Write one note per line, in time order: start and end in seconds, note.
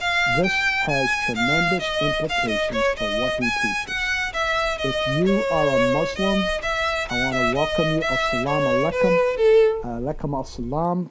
0.00 0.43 F5
0.43 0.88 G5
0.88 1.34 G#5
1.35 1.79 F5
1.79 2.25 D#5
2.29 2.47 F5
2.47 2.70 D#5
2.73 2.95 C#5
2.96 3.40 D#5
3.40 3.86 G#5
3.87 4.32 F#5
4.33 4.78 E5
4.78 5.23 D#5
5.26 6.15 C#5
6.15 6.61 D#5
6.62 7.08 E5
7.09 7.32 F#5
7.32 7.54 E5
7.55 8.00 D#5
8.00 8.46 E5
8.46 8.91 C#5
8.91 9.37 B4
9.37 9.82 A4